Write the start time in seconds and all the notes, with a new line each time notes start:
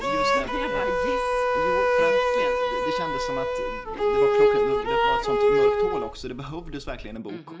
0.00 C#5
0.47 B4
3.84 A4
3.98 G#4
4.84 A#4
5.23 G#4